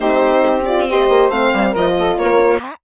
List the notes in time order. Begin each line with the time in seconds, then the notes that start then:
0.00 C4 D#4 G4 C5
0.64 F4 D5
0.89 G4 C5 D#5
1.08 A#3
1.29 A3 C4 F5
1.53 G3
1.70 F3 F4 A#4 D#5
1.97 A4
2.17 A#3 A#4 C#5